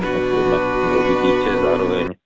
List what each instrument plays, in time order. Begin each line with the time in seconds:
0.00 cello B2, viola D4, violin F#4 B4